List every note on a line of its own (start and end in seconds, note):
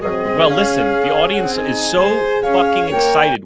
0.00 0.22 F#3
0.00 0.49 C4
0.00 1.97 G#4
0.00 0.46 D#5
0.22 0.46 G#3
0.48 1.40 C#4
0.48 1.52 C#4
0.48 1.29 F5
1.30 1.54 F#5
1.40 1.97 C4
1.52 1.98 D#4
1.52 2.42 G#5
1.97 2.43 G#3
1.97 2.91 G#4
1.97 2.42 C5
2.42 2.89 C#4
2.42 3.34 C#5
2.42 2.88 F5
2.91 3.35 A#3
2.91 3.35 A#4
2.91 3.35 G5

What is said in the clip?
there. well, listen, the audience is so fucking excited